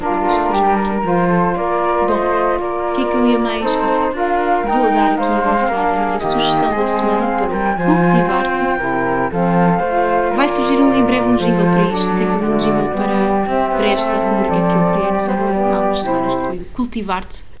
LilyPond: <<
  \new Staff \with { instrumentName = "flute" } { \time 4/4 \tempo 4 = 116 ais'2 c''4 d''4 | dis''4 d''2 c''4 | f''4 g''4 f''2 | dis''2 f''8 g''8 gis''4 |
g''2 f''2 | d''2 c''4 d''4~ | d''2 e''2 | d''4. c''8 d''4 c''4 | }
  \new Staff \with { instrumentName = "flute" } { \time 4/4 f'4 g'8 ais'4 a'8 ais'4 | c''4 ais'2 a'4 | ais'2 c''4 ais'8 gis'8 | g'4 gis'4. ais'8 c''4~ |
c''4 ais'4 a'4 c''4 | ais'2 a'2 | fis'4 g'2 a'4~ | a'4 g'2. | }
  \new Staff \with { instrumentName = "saxophone" } { \time 4/4 d'2 f'2~ | f'2. dis'4 | f'4 dis'4. d'16 c'16 d'4 | ais4 c'2 f'4~ |
f'4 e'4 c'4 f'4~ | f'2. d'4 | a4 b4 c'2~ | c'4. b16 a16 b4 e'4 | }
  \new Staff \with { instrumentName = "cello" } { \time 4/4 ais8 a8 g4 f4 ais4 | a4 ais2 c'4 | d'4 dis'4 gis4 ais4 | dis4 gis4. g8 f4 |
c'4 c4 f4 a4 | ais4 ais,4 f4 fis4 | d4 g4 c'8 b8 a8 g8 | f4 g2 c4 | }
>>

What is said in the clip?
Agora isto surgiu-me aqui. Bom, o que é que eu ia mais. Ah, vou dar aqui e lançar a minha sugestão da semana para o Cultivar-te. Vai surgir um, em breve um jingle para isto. Eu tenho que fazer um jingle para, para esta rubrica que eu criei na semana, há umas semanas, que foi o Cultivar-te.